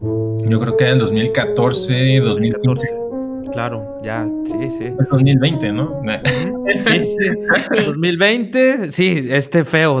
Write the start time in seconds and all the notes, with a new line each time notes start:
0.00 A2
0.69 A3
1.41 G#3
1.72 F#3
2.07 G#3
2.76 A#3
3.10 C4
3.45 C#4
4.14 D#4
4.50 E4
4.81 F#4
5.52 D#4
5.87 C#4
6.23 B3
6.88 G#3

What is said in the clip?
Yo creo que era el 2014, 2015. Claro, ya, sí, sí. 2020, ¿no? Sí, sí. 2020, sí, este feo.